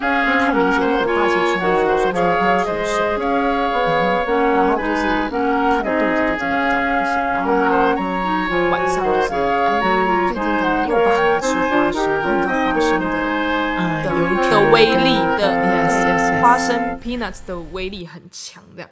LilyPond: <<
  \new Staff \with { instrumentName = "flute" } { \time 4/4 \tempo 4 = 113 f''4 fis''4 gis''4 fis''4 | f''4 dis''4 f''2 | fis''4 gis''4 fis''4 dis''4 | f''2 fis''4 ais''4 |
gis''4 fis''8 f''4 ais''4 gis''8 | fis''8 f''8 g''8 gis''4 g''4.~ | g''8 gis''2~ gis''8 g''4~ | g''4 f''2. | }
  \new Staff \with { instrumentName = "oboe" } { \time 4/4 gis'4 ais'8 c''8 cis''4. c''8 | cis''4 c''4 cis''2~ | cis''4 b'4 ais'4 gis'4~ | gis'2 ais'8 c''8 cis''4~ |
cis''4 c''8 cis''2 c''8~ | c''8 cis''4 c''4 ais'4 dis''8 | cis''8 c''2 cis''4. | c''8 ais'8 a'2. | }
  \new Staff \with { instrumentName = "clarinet" } { \time 4/4 cis'2 f'4 fis'4 | gis'1 | cis'4 dis'4 cis'4 dis'4 | cis'2.~ cis'8 dis'8 |
f'8 fis'4 gis'4 fis'8 f'8 dis'8~ | dis'8 ais'4 dis'8 f'8 g'8 f'8 dis'8~ | dis'2~ dis'8 f'4. | e'4 c'2. | }
  \new Staff \with { instrumentName = "bassoon" } { \time 4/4 cis'8 c'8 ais2 dis4 | f8 fis8 gis4 cis'4 b4 | ais4 gis4 ais4 c'4 | cis'2 ais4 fis4 |
f4 dis8 cis4 fis4 gis8~ | gis8 ais4 c'8 d'8 dis'8 cis'8 c'8 | ais8 gis2 cis'8 c'8 ais8 | c'4 f2. | }
>>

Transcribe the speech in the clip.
因为太明显。因为我爸其实穿衣服也算穿的比较贴身的，嗯。然后就是他的肚子就真的比较明显。然后他晚上就是，哎，最近可能因为我爸很爱吃花生，然后你知道花生的。嗯，的油脂的威力的，哎呀，对 yes, yes. 花生 peanuts 的威力很强，这样。